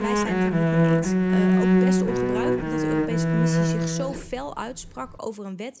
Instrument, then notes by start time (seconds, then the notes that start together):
cello
0.00 G#3
0.29 F#3
0.51 E3
1.04 F#3
2.06 B2
2.59 D#3
3.09 E3